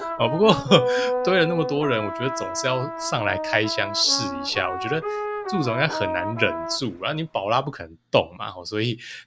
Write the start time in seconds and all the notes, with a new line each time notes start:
0.00 E4
0.19 D#4
0.43 C#4
0.66 B3
1.82 E4
3.17 D#4
3.62 E4
4.06 C#4
4.55 F#4
5.01 G#4
5.45 F#4
5.65 E4
5.91 D#4
6.35 E4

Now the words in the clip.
哦，不过堆了那么多人，我觉得总是要上来开箱试一下。我觉得。祝总应该很难忍住，然后你宝拉不可能动嘛，所以